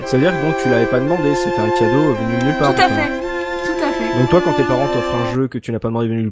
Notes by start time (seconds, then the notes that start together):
0.00 E4 G4 C5 G5
1.06 F4 A5
2.14 C4 E4 G5
3.19 F4 A5
3.75 E4
4.25 D4 D5
4.81 C4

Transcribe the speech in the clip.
C'est-à-dire que donc tu l'avais pas demandé, c'était un cadeau venu de nulle part. Tout à fait. Tout à fait. Donc toi, quand tes parents t'offrent un jeu que tu n'as pas demandé de nulle